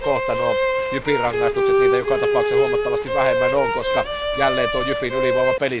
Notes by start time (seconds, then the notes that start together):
0.00 C5
1.05 A#4
1.31 G#4
1.54 G4
2.04 G#4
3.06 C5
3.55 A#4
3.81 C5
4.05 D5
5.09 C5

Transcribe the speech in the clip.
kohta nuo Jypin rangaistukset, niitä joka tapauksessa huomattavasti vähemmän on, koska jälleen tuo Jypin ylivoimapeli,